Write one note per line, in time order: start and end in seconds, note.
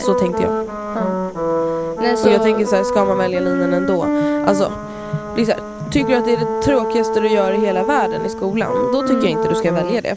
0.00 0.30 B3
0.30 0.64 A3
0.66 0.98 G#3
0.98 1.31 F#3
1.34 1.95 E3
1.95 2.62 A3
2.63 3.30 B3
3.32 3.99 C#4
4.00 4.65 D4
4.65 5.96 G#3
5.96 8.63 A3
8.65 8.97 B3
8.97 9.30 C4
9.30 9.63 A3
9.63 9.96 F3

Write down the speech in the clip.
Så tänkte jag. Ja. Nej, så... Och jag tänker så här, ska man välja linjen ändå? Alltså, här, tycker du att det är det tråkigaste du gör i hela världen i skolan, då tycker Mm. jag inte du ska välja det.